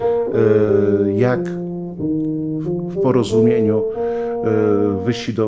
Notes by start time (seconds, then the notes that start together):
0.00 A#3
0.31 G#3
0.66 G3
1.31 F3
1.99 D#3
2.64 F3
2.95 G3
3.29 A3
3.94 A#3